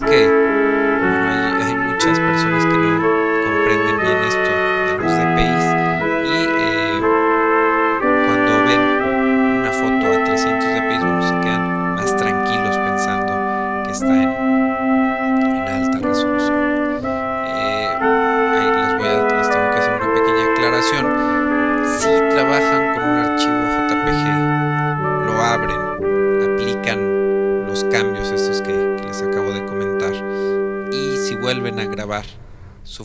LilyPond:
<<
  \new Staff \with { instrumentName = "trumpet" } { \time 4/4 \tempo 4 = 60 a'2 b'4 cis''4 | dis''4 e''2 c''4 | d''4 e''2 d''4~ | d''2 e''2 |
d''4 e''4 fis''4 e''8 d''8 | c''4 d''4 e''4 fis''4~ | fis''4 d''4 b'2~ | b'1 | }
  \new Staff \with { instrumentName = "trumpet" } { \time 4/4 e'4 fis'8 a'4 gis'8 a'4~ | a'4 gis'4 b'4 a'4 | g'2 a'2 | g'1~ |
g'2 a'4 b'4 | a'4. gis'8 a'2~ | a'2 g'2~ | g'1 | }
  \new Staff \with { instrumentName = "clarinet" } { \time 4/4 cis'2 e'2 | fis'4 b4 e'2 | d'4 c'2. | b2 c'2 |
d'4 c'2 b4 | e'4 d'4 cis'4 d'4~ | d'1~ | d'1 | }
  \new Staff \with { instrumentName = "tuba" } { \time 4/4 a8 gis8 fis4 e4 a8 gis8 | fis4 e4 gis4 a4 | b4 c'4 a4 f4 | g2 c'2 |
b4 c'4 a4 gis4 | a4 b4 a4 d'4 | d4 fis4 g2~ | g1 | }
>>